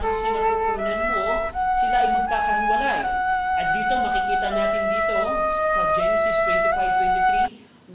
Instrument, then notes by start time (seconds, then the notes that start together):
flute
0.02 A4
0.77 E5
1.52 F#5
2.26 G#5
3.01 F#5
4.50 E5
5.25 D#5
5.99 E5
6.72 F#5